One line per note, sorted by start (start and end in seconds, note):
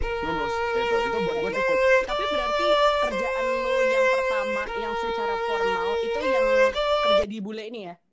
0.01 1.52 A#4
1.52 2.04 C5
2.08 3.10 D5
3.10 4.66 C5
4.66 6.20 A#4
6.20 6.72 C5
6.74 7.24 D5